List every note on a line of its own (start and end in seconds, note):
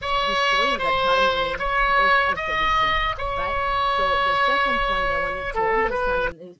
0.01 0.78 C#5
0.78 1.57 C5
1.58 2.36 C#5
2.36 3.15 D#5
3.18 5.54 C#5
5.54 5.90 A4
5.90 6.29 B4